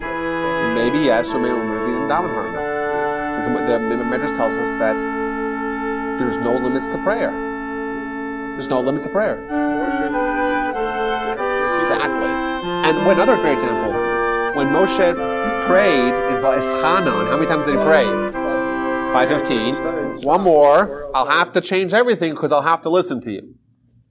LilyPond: <<
  \new Staff \with { instrumentName = "flute" } { \time 4/4 \tempo 4 = 95 b'2 cis''2 | fis''2 e''2~ | e''1~ | e''2. fis''4 |
g''4 fis''4 g''2 | a''2 g''2 | f''2 e''4 d''4~ | d''4 c''2. | }
  \new Staff \with { instrumentName = "oboe" } { \time 4/4 gis'2 a'2~ | a'1~ | a'1~ | a'1 |
b'4 c''4 d''4 c''4~ | c''2 d''4 c''4 | d''2 c''2 | b'4 g'2. | }
  \new Staff \with { instrumentName = "clarinet" } { \time 4/4 e'1 | d'2 cis'2~ | cis'1~ | cis'2. d'4~ |
d'4 a'4 g'8 f'8 e'4 | f'2. e'4 | a'4 g'2 a'4 | g'8 f'8 e'2. | }
  \new Staff \with { instrumentName = "bassoon" } { \time 4/4 e2 a4 a,4 | d2 a2~ | a1~ | a2. d'8 cis'8 |
b4 a4 b4 c'4 | f8 g8 a4 ais4 c'4~ | c'4 b4 c'4 f4 | g4 c2. | }
>>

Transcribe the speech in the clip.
That's the famous. Maybe answer. yes, or maybe maybe we didn't daven hard enough. Yeah. The, Gem- the Medrash tells us that there's no limits to prayer. When, There's no uh, limits to prayer. Moshe would intervene on behalf of the Jewish people. Exactly. And one other great example, when Moshe prayed in Va'eschanon, how many times did he pray? Five fifteen. 515. One more. I'll have to change everything because I'll have to listen to you.